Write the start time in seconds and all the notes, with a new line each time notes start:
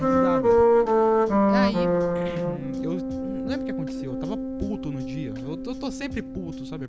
0.00 C4
0.42 A#3
0.85 A3
1.28 G3
1.73 F3
2.56 C4